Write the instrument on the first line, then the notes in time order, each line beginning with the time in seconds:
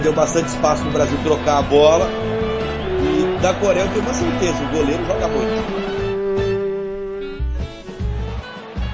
viola
0.00 B3
1.71 A3
2.85 F#3
3.37 B3
5.10 A3
5.68 G3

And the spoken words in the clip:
deu bastante espaço pro Brasil trocar a bola. E da Coreia eu tenho uma certeza, o goleiro joga muito.